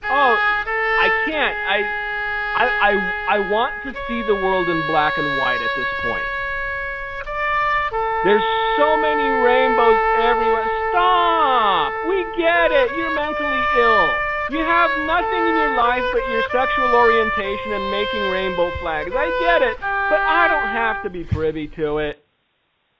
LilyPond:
\new Staff \with { instrumentName = "oboe" } { \time 4/4 \tempo 4 = 91 gis'4 a'4 gis'2~ | gis'2 cis''2~ | cis''2. d''4 | a'1~ |
a'2. b'8 cis''8 | d''2 cis''4 a'4 | b'8 c''8 d''4. c''4.~ | c''4 b'4 g'2 | }